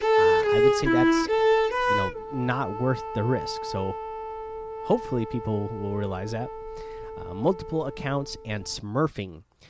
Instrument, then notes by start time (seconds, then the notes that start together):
violin
0.01 A4
0.43 G#4
0.85 E4
1.27 A4
1.70 B4
2.13 A4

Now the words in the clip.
Uh, I would say that's, you know, not worth the risk. So hopefully people will realize that. Uh, multiple accounts and smurfing.